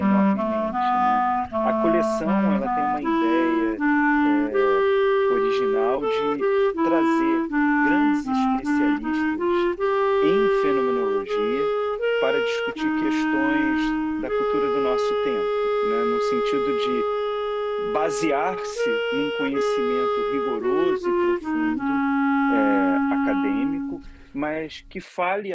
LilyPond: \new Staff \with { instrumentName = "clarinet" } { \time 4/4 \tempo 4 = 80 g8 a8 b4 a4 g8 b8 | e'4 d'4 g'2 | a'8 g'8 e'4 d'4 c'8 d'8 | dis'8 f'8 g'2 gis'4 |
ais'4 dis'2 gis'4~ | gis'1~ | gis'4 ais'4 gis'4. fis'8 | f'8 dis'8 cis'2. | }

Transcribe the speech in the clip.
enormemente. Né? A coleção ela tem uma ideia é, original de trazer grandes especialistas em fenomenologia para discutir questões da cultura do nosso tempo, né? no sentido de basear-se num conhecimento rigoroso e profundo é, acadêmico, mas que fale